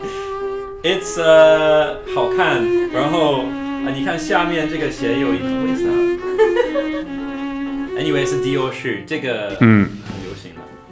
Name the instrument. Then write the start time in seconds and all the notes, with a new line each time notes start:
viola
0.00 G4
0.84 G#4
2.06 F#4
2.48 F4
2.89 D#4
3.32 C#4
4.11 D#4
4.97 C#4
5.38 C4
5.76 F4
6.19 F#4
6.42 F4
6.64 D#4
7.05 C#4
7.87 F#4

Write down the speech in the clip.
it's a 好看，然后啊，你看下面这个鞋有一，What is that？Anyway 是 Dior shoe 这个嗯很流行的。